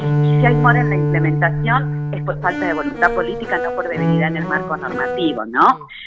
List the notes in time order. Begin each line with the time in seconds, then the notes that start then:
0.00 D3
2.48 D4
2.94 A#3
3.45 B3
3.95 E3
4.41 F#3
4.93 B3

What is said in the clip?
y si hay mora en la implementación es por falta de voluntad política, no por debilidad en el marco normativo, ¿no?